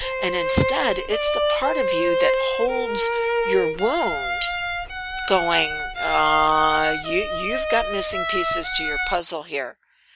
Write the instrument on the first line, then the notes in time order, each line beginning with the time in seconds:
violin
0.01 C5
1.10 D5
1.61 C5
2.68 A#4
3.78 F5
4.89 F#5
5.95 F5
6.50 F#5
7.04 D#5
8.12 E5
8.62 F#5